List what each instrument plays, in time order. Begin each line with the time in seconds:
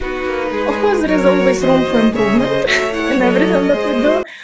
0.00 cello B3, viola D#4, violin F#4 B4
0.24 cello A#3
0.51 cello G#3, violin G#4
1.04 cello F#3, viola F#4, violin A#4 C#5
1.59 cello E3, violin C5 D#5
1.87 cello D#3
2.11 cello C#3, viola G#4, violin C#5 E5
2.38 violin C5 D#5
2.65 cello A3, viola F#4, violin C#5 E5
2.92 viola E4, violin F#5
3.16 cello F#3, viola A4, violin D#5
3.71 cello G#3, viola G#4, violin C5
4.01 viola F#4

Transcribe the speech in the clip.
of course there is always room for improvement in everything that we do